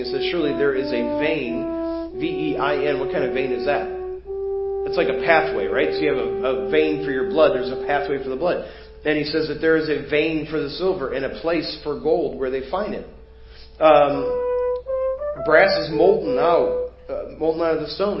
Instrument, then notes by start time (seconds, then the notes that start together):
horn
0.00 F#4
0.36 E4
0.72 D4
1.41 E4
2.10 F#4
4.24 G4
8.46 A4
14.11 B4
14.86 C5
15.18 D5
15.36 E5
15.53 D5
15.90 A4
16.23 B4